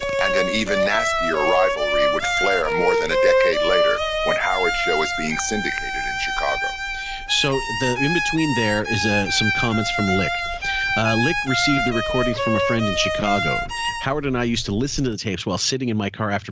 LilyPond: \new Staff \with { instrumentName = "violin" } { \time 4/4 \tempo 4 = 136 cis''4. d''8 e''4 cis''4 | d''4 f''4 ais'4 c''4 | d''4 dis''4 f''2 | g''1~ |
g''8 gis''8 ais''4 gis''4 ais''4 | gis''4 g''4 f''2 | g''4 gis''4 f''4 dis''4 | cis''4 dis''4 f''4 ais''4 | }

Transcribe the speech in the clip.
And an even nastier rivalry would flare more than a decade later when Howard's show was being syndicated in Chicago. So the in between there is uh, some comments from Lick. Uh, Lick received the recordings from a friend in Chicago. Howard and I used to listen to the tapes while sitting in my car after